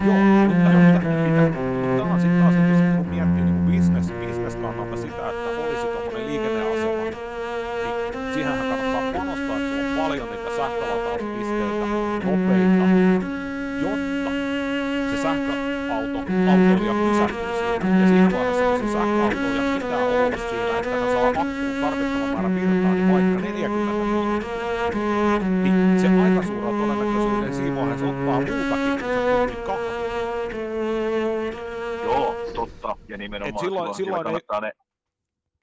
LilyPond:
\new Staff \with { instrumentName = "cello" } { \time 4/4 \tempo 4 = 59 g8 f8 e8 c8 f4 f,4 | ais,4 ais4 a4 ais4 | c'4 cis'4 ais4 gis4 | fis4 cis'2. |
fis8 gis8 ais8 fis8 b8 gis8 cis'8 b8 | ais8 b8 cis'4 fis4 gis4 | ais8 gis8 fis4 gis4 cis4 | cis'8 b8 ais4 a4 ais4 | }